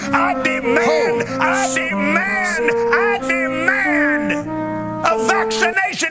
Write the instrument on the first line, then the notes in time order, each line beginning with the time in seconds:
bassoon
0.00 C#4
0.30 C4
0.62 A#3
1.26 C4
1.89 G3
2.26 G#3
2.55 A#3
3.18 C4
3.83 D4
4.45 D#4
5.09 A3